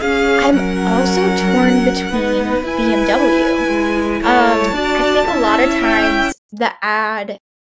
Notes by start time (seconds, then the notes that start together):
0.00 C#4 G#4 F5
0.52 F#3 A#4 F#5
2.10 B3 D#4 B4
2.63 E4 G#5
3.67 G#3
4.21 A3 C#5 A5
4.71 D4 F#4 D5
5.26 C#4 E4 E5
5.81 G5